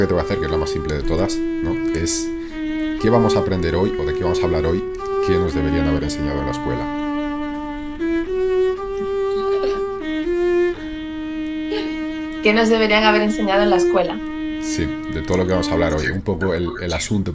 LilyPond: \new Staff \with { instrumentName = "viola" } { \time 4/4 \tempo 4 = 120 g'2 e'2~ | e'4 dis'4 g'4 fis'4~ | fis'2 g'4 cis'4 | d'1 |
e'8 fis'4 g'2~ g'8 | dis'8 f'4 dis'2~ dis'8~ | dis'2 f'8 dis'8 f'4 | dis'2. d'4 | }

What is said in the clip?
que te voy a hacer, que es la más simple de todas, ¿no? Es, ¿qué vamos a aprender hoy o de qué vamos a hablar hoy que nos deberían haber enseñado en la escuela? ¿Qué nos deberían haber enseñado en la escuela? Sí, de todo lo que vamos a hablar hoy, un poco el, el asunto